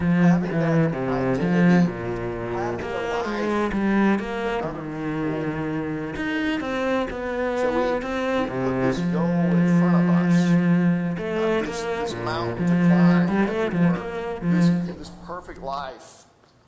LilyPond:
\new Staff \with { instrumentName = "cello" } { \time 4/4 \tempo 4 = 129 f4 e4 c4 f4 | ais,2 ais4 gis4 | g4 ais4 dis2~ | dis4~ dis16 dis'4 c'4 b8.~ |
b4~ b16 c'4 c4 f8.~ | f1 | a4 ais4 ais,4 f4~ | f8 g8 a8 f8 ais4 f4 | }